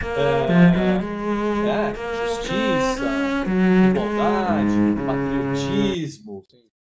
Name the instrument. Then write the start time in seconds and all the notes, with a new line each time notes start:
cello
0.01 A#3
0.48 F3
0.75 F#3
1.00 G#3
1.94 A#3
2.48 C4
2.97 C#4
3.46 F#3
3.96 G#3
4.47 G#2
4.96 C#3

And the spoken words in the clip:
é, é, justiça, igualdade, patriotismo, Sim.